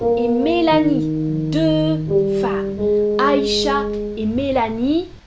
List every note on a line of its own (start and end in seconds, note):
0.00 0.68 A#3
0.68 2.08 D#3
2.09 2.77 G3
2.77 4.17 G#3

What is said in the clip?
et Mélanie, deux femmes. Aïcha et Mélanie,